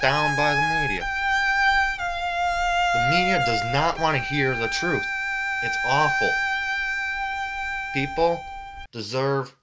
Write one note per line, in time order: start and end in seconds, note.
0.00 0.98 G#5
1.00 1.98 G5
1.98 3.95 F5
3.95 8.86 G5